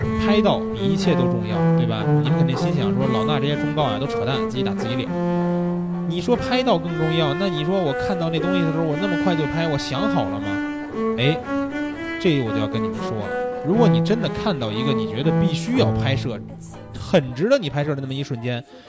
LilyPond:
\new Staff \with { instrumentName = "double bass" } { \time 4/4 \tempo 4 = 118 a4. g8 f4 e4 | d8 e8 f8 g8 a4 d'8 c'8 | ais8 a8 g8 c'8 f2~ | f8 c'4 f'2 b8~ |
b8 cis'4 d'2 cis'8~ | cis'8 d'4 a8 b8 cis'8 d'8 e'8~ | e'8 cis'8 a8 fis8 b4 e4 | gis4 a4 e4 a,4 | }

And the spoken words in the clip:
拍到比一切都重要，对吧？你们肯定心想说，老衲这些忠告啊都扯淡，自己打自己脸。你说拍到更重要，那你说我看到那东西的时候，我那么快就拍，我想好了吗？哎，这我就要跟你们说了，如果你真的看到一个你觉得必须要拍摄，很值得你拍摄的那么一瞬间，